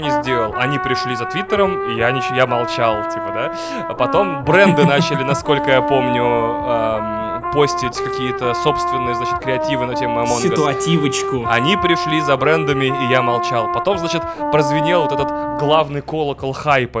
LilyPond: \new Staff \with { instrumentName = "trombone" } { \time 4/4 \tempo 4 = 121 d'8 e'8 fis'2 g'4 | fis'4 e'2. | cis'4 d'4 e'4 d'4~ | d'2 e'4 f'4 |
g'4 f'2 dis'4 | d'4 g'2 f'4~ | f'4 g'4 f'2 | e'4 d'2. | }